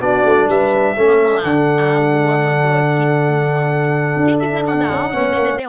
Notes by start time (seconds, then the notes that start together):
0.00 B3 D4 F#4 D5
0.24 A3
0.47 G3 B4 E5
0.96 A3 C#4 A4
1.43 D3 D4 F#5
4.16 D4
4.39 E5
4.67 F#5
4.90 C#4
5.12 B3 C#4 C#5
5.36 A#3